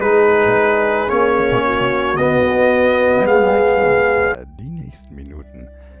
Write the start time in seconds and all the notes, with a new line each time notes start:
0.00 G#3 D#4 G#4 B4
1.07 A#3 C#4 C#5
1.64 F#4
2.16 B3 D#5
3.25 G#3 G#4 F5